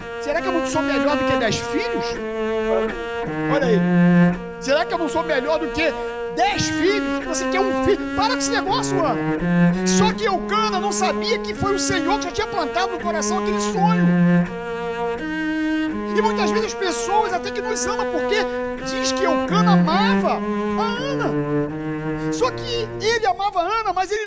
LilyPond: \new Staff \with { instrumentName = "cello" } { \time 4/4 \tempo 4 = 83 ais8 c'8 cis'8 c'8 ais4 a4 | ais8 dis8 f4 ais2~ | ais4 dis'8 cis'8 c'4 cis'4 | cis8 dis8 f8 fis8 gis2 |
cis'4 ais4 gis4 f4 | ais4 dis'4 gis4 ais4 | b2 c'4 f8 g8 | gis4 d4 dis4 ais,4 | }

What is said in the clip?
será que eu não sou melhor do que dez filhos? Ah, olha aí, será que eu não sou melhor do que dez filhos? E você quer um filho? Para com esse negócio, Ana, só que Eucana não sabia que foi o Senhor que já tinha plantado no coração aquele sonho. E muitas vezes as pessoas até que nos ama porque diz que Eucana amava a Ana. Só que ele amava a Ana, mas ele